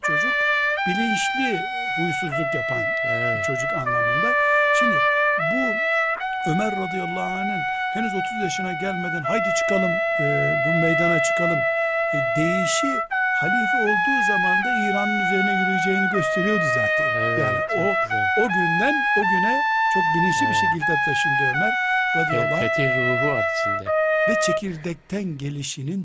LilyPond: \new Staff \with { instrumentName = "trumpet" } { \time 4/4 \tempo 4 = 78 d''4 g''4 fis''4 e''4~ | e''4 d''2 e''4 | fis''1 | e''1~ |
e''4 fis''4 gis''4 fis''4~ | fis''4 dis''2 e''8 fis''8 | gis''4 a''2 gis''4 | fis''4 e''2 dis''4 | }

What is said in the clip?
çocuk bilinçli huysuzluk yapan evet. çocuk anlamında. Şimdi bu Ömer radıyallahu anh'ın henüz 30 yaşına gelmeden haydi çıkalım e, bu meydana çıkalım e, değişi halife olduğu zaman da İran'ın üzerine yürüyeceğini gösteriyordu zaten. Evet, yani o güzel. o günden o güne çok bilinçli evet. bir şekilde taşındı Ömer radıyallahu anh. Fetih ruhu var içinde. Ve çekirdekten gelişinin